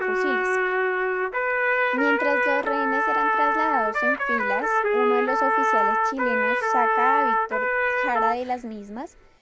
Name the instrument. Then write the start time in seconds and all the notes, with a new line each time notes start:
trumpet
0.00 F#4
1.33 B4
1.97 A#4
2.18 B4
2.65 A4
3.94 D5
4.19 C#5
4.39 B4
4.61 A4
4.84 G#4
5.27 A4
6.18 B4
6.61 A4
7.51 B4
8.14 A4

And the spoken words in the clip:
fusiles. Mientras los rehenes eran trasladados en filas, uno de los oficiales chilenos saca a Víctor Jara de las mismas,